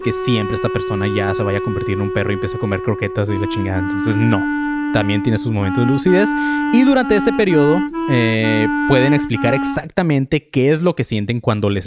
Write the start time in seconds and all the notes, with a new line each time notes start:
0.00 F#4
3.25 E4
3.70 D4
5.58 C#4
6.03 D4
6.98 C#4
7.45 D4
7.90 E4
8.40 D4
9.30 C#4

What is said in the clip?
que siempre esta persona ya se vaya a convertir en un perro y empiece a comer croquetas y la chingada. Entonces, no también tiene sus momentos de lucidez. Y durante este periodo eh, pueden explicar exactamente qué es lo que sienten cuando les